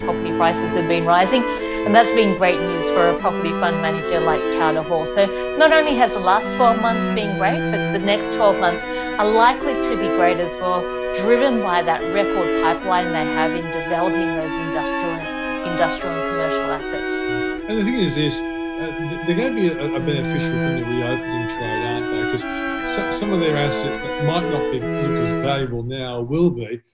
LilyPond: <<
  \new Staff \with { instrumentName = "violin" } { \time 4/4 \tempo 4 = 75 a'4. b'8 c''4 d''4 | e''2 dis''2 | e''4 g''4 fis''2 | e''4 dis''2 e''4 |
fis''4 gis''4 a''4 gis''8 fis''8 | e''4 fis''4 gis''2~ | gis''4~ gis''16 g''8. gis''8 a''4 fis''8 | g''4 fis''2 e''4 | }
  \new Staff \with { instrumentName = "violin" } { \time 4/4 e'2 a'4 g'8 a'8 | b'4 a'4 b'2~ | b'2 c''4 b'4 | g'8 a'8 b'2 a'4 |
b'2 cis''4 dis''4 | cis''4 b'2.~ | b'1 | e''4 c''4 b'8 a'8 gis'4 | }
  \new Staff \with { instrumentName = "viola" } { \time 4/4 c'4. d'8 e'4 d'4 | g'4 fis'8 e'8 fis'2 | b4 e'2 dis'4 | e'4 fis'2 e'4 |
b4 e'2 dis'4 | gis'4 fis'4 e'2~ | e'2. fis'4 | e'2 dis'4 e'4 | }
  \new Staff \with { instrumentName = "cello" } { \time 4/4 a,4 a2 b4 | g4 c'4 b2 | g8 fis8 e4 a4 b8 c'8~ | c'4 b2 cis'4 |
dis'4 e'4 cis'4 c'4 | cis'4 dis'4 e'2~ | e'4 e4 e'4 dis'4 | cis'8 b8 a4 b4 e4 | }
>>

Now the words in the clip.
property prices have been rising. And that's been great news for a property fund manager like Charter Hall. So, not only has the last 12 months been great, but the next 12 months are likely to be great as well driven by that record pipeline they have in developing those industrial, industrial and commercial assets. And the thing is this, uh, they're going to be a, a, beneficiary from the reopening trade, aren't they? Because so, some of their assets that might not be look as valuable now will be,